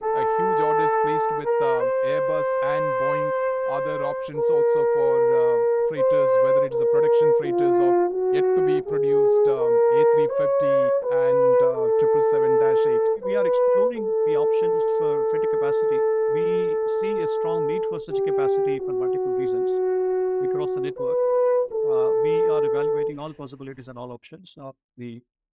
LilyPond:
\new Staff \with { instrumentName = "horn" } { \time 4/4 \tempo 4 = 83 a'2 ais'8 c''4.~ | c''2 ais'2~ | ais'16 c''4 ais'4 f'4 fis'8.~ | fis'16 gis'4 ais'4 cis''4 b'8.~ |
b'16 a'2 b'4 a'8.~ | a'1~ | a'4 g'4 fis'2~ | fis'4 b'4 a'2 | }